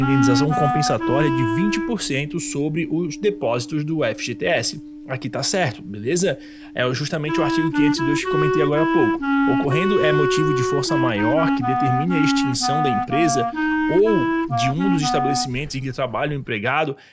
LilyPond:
\new Staff \with { instrumentName = "clarinet" } { \time 4/4 \tempo 4 = 124 cis'4 b4 e'2 | d'1~ | d'1~ | d'2. e'4 |
d'8 e'8 fis'4 e'4 cis'4 | fis'2~ fis'8 e'8 dis'8 cis'8 | b4 cis'4 b4 ais4 | dis'4 e'4 ais8 cis'8 b4 | }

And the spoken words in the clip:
indenização compensatória de 20% sobre os depósitos do FGTS. Aqui tá certo, beleza? É justamente o artigo 502 que comentei agora há pouco. Ocorrendo é motivo de força maior que determine a extinção da empresa ou de um dos estabelecimentos em que trabalha o empregado,